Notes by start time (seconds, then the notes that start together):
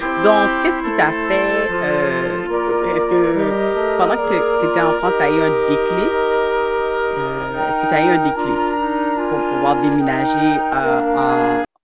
0.00 C4 E4 G4 C5
0.82 A3 A4
1.68 F3 F4
2.48 A#3 A#4 D5
3.33 G3 G4 D#5
3.74 A3
4.15 A#3 G#4 D5
4.58 F4
5.01 D#3 G4 D#5
7.49 D#4 G5
8.34 D4 F4 A#5
8.77 D#4
9.15 F4 G#5
9.98 D#4 G5
10.82 A#3 D4 F5
11.27 G#4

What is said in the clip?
Donc qu'est-ce qui t'a fait Est-ce que pendant que tu étais en France, tu as eu un déclic? Est-ce que tu as eu un déclic pour pouvoir déménager en,